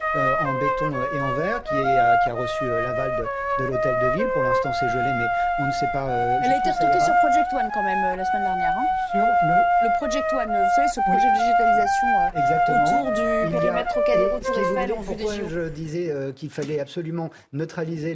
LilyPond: \new Staff \with { instrumentName = "flute" } { \time 4/4 \tempo 4 = 129 dis''4 c''4 cis''4. dis''8 | f''4 dis''2 cis''4 | dis''4 c''4 f''2~ | f''4 fis''4. f''4. |
fis''8 gis''4 fis''2 f''8~ | f''4. dis''4 f''4 g''8~ | g''8 f''4 g''4 f''4. | dis''4 d''8 dis''16 f''16 d''4 c''4 | }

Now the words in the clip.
en béton et en verre qui, est, qui a reçu euh, l'aval de, l'hôtel de ville. Pour l'instant, c'est gelé, mais on ne sait pas. Euh, Elle a été retoquée sur Project One quand même euh, la semaine dernière. Hein. sur le Le Project One, vous savez, ce projet de digitalisation Exactement. autour du périmètre Trocadéro Tour Eiffel en vue des Je disais qu'il fallait absolument neutraliser